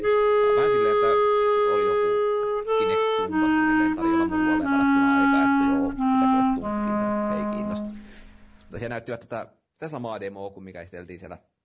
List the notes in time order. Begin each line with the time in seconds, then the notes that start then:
0.00 G#4
2.65 A4
3.28 D#4
3.97 E4
4.28 D#4
4.61 C#4
5.95 C4
6.58 G#3